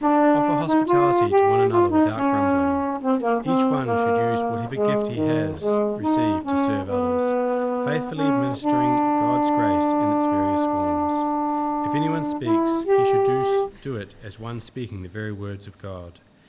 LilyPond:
\new Staff \with { instrumentName = "saxophone" } { \time 4/4 \tempo 4 = 140 d'4. dis'8 f'4 g'4 | f'8 dis'8 cis'2 c'8 ais8 | c'4 ais2 gis4 | dis4 gis4 dis'4 cis'4 |
b2. cis'4 | d'1~ | d'1~ | d'4 e'4 g'2 | }